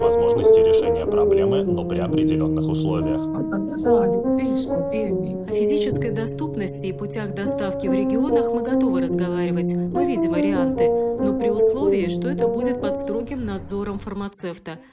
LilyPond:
\new Staff \with { instrumentName = "tuba" } { \time 4/4 \tempo 4 = 145 ais4 a4 ais8 gis8 g4 | f4 dis2~ dis16 dis'8.~ | dis'4~ dis'16 ais4 c'4 cis'8.~ | cis'16 fis4 gis4 cis4.~ cis16~ |
cis2 cis'4 c'4 | ais4 c'4 f2 | f'8 e'8 d'8 c'8 ais4 c'8 ais8 | a8 g8 f4 ais8 b8 cis'4 | }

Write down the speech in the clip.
возможности решения проблемы, но при определенных условиях. О физической доступности и путях доставки в регионах мы готовы разговаривать. Мы видим варианты, но при условии, что это будет под строгим надзором фармацевта,